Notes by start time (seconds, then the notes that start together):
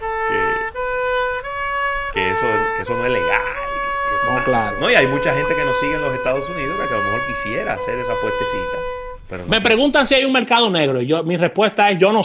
0.00 A4
0.74 B4
1.42 C#5
2.14 A4
2.85 B4
3.54 C#5
4.94 B4
6.34 C#5
7.75 B4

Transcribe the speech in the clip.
que que eso, que eso no es legal. Y que, no, claro. No, y hay mucha gente que nos sigue en los Estados Unidos que, a lo mejor quisiera hacer esa puestecita. Pero Me preguntan si hay un mercado negro y yo, mi respuesta es yo no